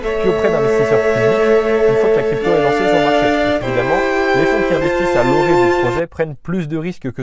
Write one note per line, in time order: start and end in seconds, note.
0.00 2.41 A3
0.00 3.60 A4
0.00 2.43 C#5
0.00 2.42 E5
2.41 3.61 D4
2.41 3.61 D5
2.41 3.60 F5
3.60 4.81 E4
3.60 4.82 G4
3.60 6.00 C5
3.60 4.80 G5
4.80 6.00 F4
4.80 6.00 A5